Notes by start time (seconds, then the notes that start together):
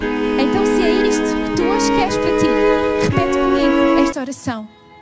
0.00 G#3 B3 D#4 G#4
1.58 C#4 A#4
2.06 D#4 G#4 B4
3.09 A#3 C#4 F#4 C#5
3.61 E4